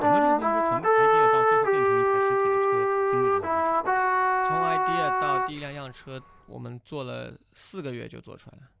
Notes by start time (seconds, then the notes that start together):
0.00 D4
0.41 E4
0.83 A4
1.65 G4
3.43 E4
3.86 F#4